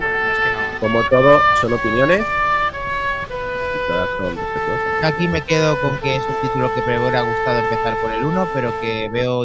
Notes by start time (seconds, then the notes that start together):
0.00 A4
0.83 C#5
1.11 D5
1.67 C#5
2.18 D5
2.72 C#5
3.29 B4
4.35 A4
5.48 B4
6.01 A4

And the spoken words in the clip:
bueno, Es que no. Como todo, son opiniones. Todas son respetuosas. Aquí me quedo con que es un título que me hubiera gustado empezar por el 1, pero que veo